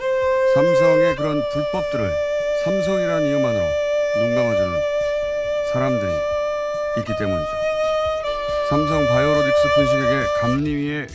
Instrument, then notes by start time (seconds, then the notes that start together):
violin
0.00 C5
1.17 D5
7.06 D#5
8.23 D5